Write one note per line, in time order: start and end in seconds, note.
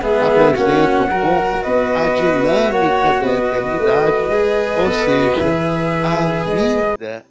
0.00 0.54 G#3
0.00 0.55 B3
0.00 0.53 G#4
0.00 0.55 E5
0.53 1.10 A#3
0.53 1.09 C#4
0.53 1.07 F#4
0.53 1.62 F#5
1.09 1.64 F#3
1.09 4.32 F#4
1.09 1.63 A#4
1.62 2.71 B3
1.62 2.69 B4
1.62 2.42 D#5
2.45 2.72 E5
2.69 3.23 A#3
2.69 3.23 C#5
2.69 3.25 F#5
3.23 3.76 B3
3.23 6.96 B4
3.23 5.38 D#5
3.79 4.27 A3
4.27 4.81 G#3
4.27 4.84 G#4
4.84 5.39 B3
4.84 5.07 A4
5.07 5.34 F#4
5.38 6.45 E3
5.38 6.96 G#4
5.38 6.45 E5
6.45 6.96 G#3
6.45 6.96 D#5